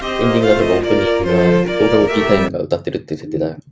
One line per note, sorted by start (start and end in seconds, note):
0.00 0.20 C4
0.00 0.42 G4
0.00 0.82 C5
0.00 0.42 D#5
0.20 0.40 A#3
0.40 0.82 A3
0.40 2.09 F4
0.40 0.61 F5
0.61 0.82 D#5
0.82 1.25 A#3
0.82 1.24 A#4
0.82 1.23 D5
1.23 1.66 F3
1.23 1.64 A4
1.23 1.65 C5
1.64 2.09 A#3
1.64 2.47 A#4
1.64 2.07 D5
2.07 2.30 A3
2.07 2.49 G4
2.07 2.49 E5
2.30 2.49 G3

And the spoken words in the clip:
エンディングだとかオープニングが放課後ティータイムが歌ってるって設定だよ。